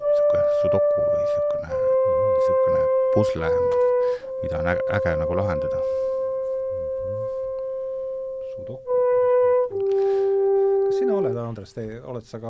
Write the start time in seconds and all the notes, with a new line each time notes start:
0.00 D5
1.69 C5
3.37 B4
4.20 C5
8.85 B4
9.70 G4